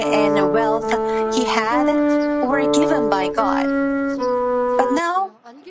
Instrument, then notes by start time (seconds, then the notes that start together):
bassoon
0.00 D3
0.81 A3
1.70 D4
2.48 D3
3.34 C#4
4.17 B3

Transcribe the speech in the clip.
and wealth he had were given by God. But now,